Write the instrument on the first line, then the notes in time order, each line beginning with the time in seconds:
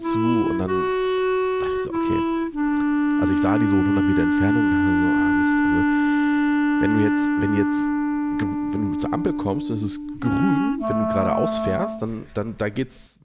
clarinet
0.00 E4
0.64 F#4
1.88 E4
2.51 D4
10.19 C#4
10.78 A3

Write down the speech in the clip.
zu und dann dachte ich so, okay. Also ich sah die so in 100 Meter Entfernung und dachte so, ah Mist, also wenn du jetzt, wenn jetzt, wenn du zur Ampel kommst und es ist grün, wenn du geradeaus fährst, dann, dann da geht's,